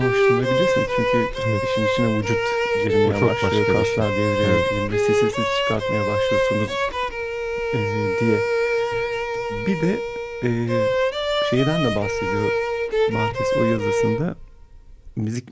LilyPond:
\new Staff \with { instrumentName = "violin" } { \time 4/4 \tempo 4 = 135 g'4 c''4 b'4 c''4~ | c''4 ais'4. a'8 ais'4~ | ais'4 c''2 gis'4 | cis''4 c''2 cis''8 b'8 |
ais'1~ | ais'1 | c''4 d''4 dis''4 ais'4~ | ais'4 a'8 ais'8 c''4 ais'4 | }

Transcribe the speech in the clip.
hoşlanabilirsiniz. Çünkü Evet. işin içine vücut girmeye başlıyor. bir Kaslar şey. devreye Evet. girme, sesi siz çıkartmaya başlıyorsunuz e, diye. Bir de e, şeyden de bahsediyor Bartes o yazısında müzik